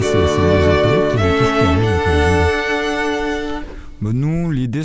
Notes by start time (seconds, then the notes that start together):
0.00 D3 A3 F#4 D5
1.16 A3 C#4 A4 E5
1.80 D4 F#5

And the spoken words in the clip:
ces deux EP, qu'est-ce qui arrive là pour Vide? Bah, nous, l'idée,